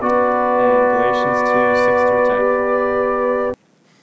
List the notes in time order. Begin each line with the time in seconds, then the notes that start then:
0.00 B3 F#4 B4 D5
2.37 G4